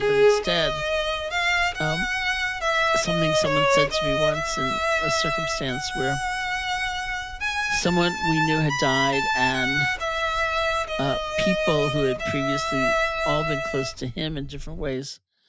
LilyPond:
\new Staff \with { instrumentName = "violin" } { \time 4/4 \tempo 4 = 138 gis'4 dis''2 f''4 | fis''2 e''4 dis''4 | cis''4 dis''4 e''2~ | e''4 fis''2.~ |
fis''4 gis''4 a''2 | b''4 a''4 fis''4 e''4~ | e''4 dis''2. | e''1 | }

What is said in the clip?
But instead, um, something someone said to me once in a circumstance where someone we knew had died and uh, people who had previously all been close to him in different ways